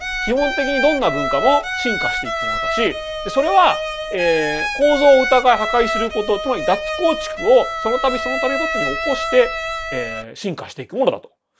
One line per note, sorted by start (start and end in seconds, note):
0.00 0.32 F#5
0.36 1.00 G5
1.02 1.63 E5
1.63 2.24 F#5
2.24 2.88 E5
2.90 4.17 D#5
4.17 4.81 G#5
4.81 5.45 F#5
5.45 6.09 E5
6.10 7.36 D#5
7.36 10.24 E5